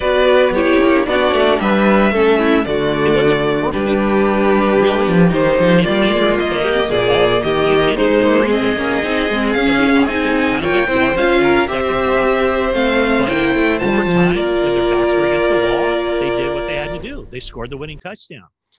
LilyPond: <<
  \new Staff \with { instrumentName = "violin" } { \time 4/4 \tempo 4 = 113 d''4 cis''4 d''4 e''4~ | e''4 d''2 b'4~ | b'2 c''4 d''4 | dis''4 d''4 dis''4 c''4 |
dis''2 f''4 gis''4 | g''4 f''4 e''2 | f''4 g''4 a''4 d''4~ | d''1 | }
  \new Staff \with { instrumentName = "violin" } { \time 4/4 b'4 g'4 fis'4 b'4 | a'8 e'8 fis'2 g'4~ | g'2. f'4~ | f'8 g'8 gis'4 g'4 dis'4 |
gis'1 | cis''8 c''4 ais'8 c''2~ | c''2. ais'4~ | ais'1 | }
  \new Staff \with { instrumentName = "viola" } { \time 4/4 fis'4 e'4 d'2 | cis'4 a2 d'4~ | d'2 dis'4 ais4~ | ais2. gis8 ais8 |
c'8 cis'8 dis'8 c'8 cis'4 dis'4 | f'8 e'8 f'4 g'2 | c'4 e'4 f'2~ | f'1 | }
  \new Staff \with { instrumentName = "cello" } { \time 4/4 b4. ais8 b8 a8 g4 | a4 d2 g4~ | g4. f8 dis8 f8 g8 gis8 | ais4 ais,4 dis4 gis4~ |
gis8 ais8 c'8 gis8 cis'4 c'4 | ais8 c'8 cis'4 c'2 | a4 ais8 a8 g8 f8 ais4~ | ais1 | }
>>